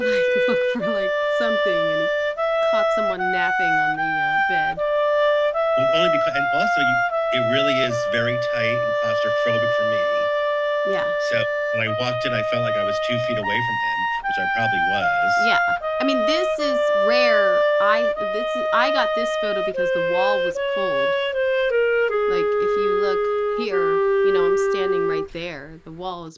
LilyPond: \new Staff \with { instrumentName = "clarinet" } { \time 4/4 \tempo 4 = 76 b'4 d''2 e''4 | fis''4 g''4 d''4 e''4 | f''4 e''4 d''2~ | d''2. dis''4~ |
dis''4 ais''4 g''4 f''4 | dis''4 d''2 dis''4~ | dis''4 c''4 cis''4 c''8 ais'8 | gis'2 g'2 | }